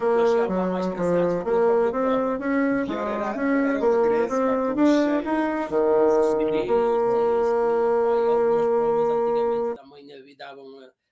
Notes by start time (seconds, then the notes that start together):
0.00 A#3
0.48 F#3
0.96 F3
1.44 A#3
1.92 C4
2.39 C#4
2.87 G#3
3.35 C#4
3.80 A#3
4.28 C4
4.75 D4
5.24 D#4
5.69 D#3
6.67 A#3